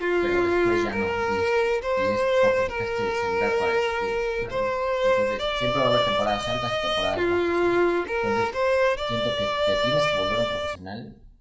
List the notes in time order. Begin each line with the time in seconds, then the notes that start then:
0.00 F4
0.91 A#4
1.82 C5
2.68 A#4
4.50 C5
5.39 D5
6.26 D#5
7.16 F4
8.07 A#4
8.53 C5
8.97 D5